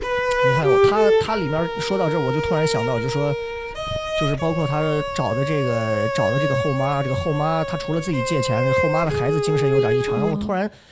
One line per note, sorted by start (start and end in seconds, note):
0.02 0.62 B4
0.62 0.93 G4
0.94 1.25 A4
1.26 3.74 A#4
3.74 4.37 D#5
4.37 8.12 C#5
8.12 9.06 C5
9.08 10.33 G#4